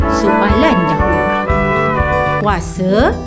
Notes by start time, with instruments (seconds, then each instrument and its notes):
0.00 double bass A3, trombone C#4, flute E4, trumpet A4
0.24 trombone D4, trumpet B4
0.46 trombone E4, flute A4, trumpet C#5
0.97 double bass F#3, trombone F#4, trumpet D5
1.44 double bass G3, trombone G4, flute B4, trumpet E5
1.71 double bass A3
1.94 double bass B3, trombone F#4, trumpet D5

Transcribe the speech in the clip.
soalan dahulu. Kuasa